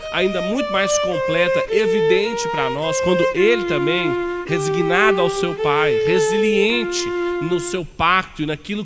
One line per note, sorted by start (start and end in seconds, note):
0.00 0.56 D#5
0.56 1.11 D5
1.12 1.67 C5
1.68 2.23 A4
2.23 2.79 A#4
2.82 3.35 C5
3.35 4.46 F4
4.47 5.57 G4
5.57 6.68 A4
6.70 7.81 F4